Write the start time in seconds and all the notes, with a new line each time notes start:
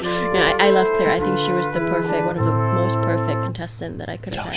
0.00 F3 F4 A4 D5
0.31 G3
0.59 A3 E4 C5
1.18 D3 F4 B4
1.74 E3 E4 G#4
2.06 D4
2.36 A2 C4 E4 A4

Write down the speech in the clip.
Yeah, I, I love Claire. I think she was the perfect, one of the most perfect contestant that I could have oh, had.